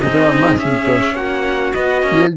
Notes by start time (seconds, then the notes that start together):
0.00 C4 D#4 G#4 D#5
0.56 C#4 E5
1.14 A#3 F#4 F#5
1.73 B3 D#5
2.02 A#3 C#4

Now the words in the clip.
que se llama Macintosh y él